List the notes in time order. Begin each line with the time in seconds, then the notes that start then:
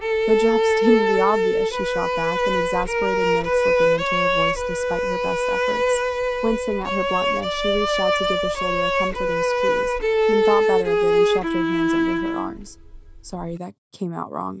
0.00 A4
1.71 B4
2.86 A#4
3.44 B4
3.98 C#5
4.55 B4
6.85 C#5
7.42 D5
8.55 C#5
9.14 B4
10.01 A4
10.84 G#4
11.42 E4